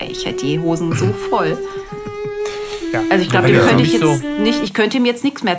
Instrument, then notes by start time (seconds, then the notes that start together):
viola
0.01 F#4
0.94 G4
1.87 G#4
2.81 E4
3.32 F4
3.73 E4
4.21 D4